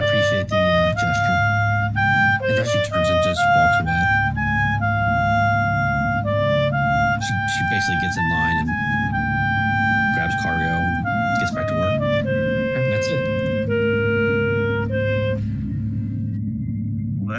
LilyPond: \new Staff \with { instrumentName = "clarinet" } { \time 4/4 \tempo 4 = 125 d''4 dis''4 f''2 | g''4 c''8 d''8 dis''4 f''4 | g''4 gis''4 f''2~ | f''4 d''4 f''4 g''4~ |
g''4 a''4 gis''4 g''4~ | g''2. f''4 | dis''4 d''8 c''2~ c''8~ | c''8 ais'2~ ais'8 c''4 | }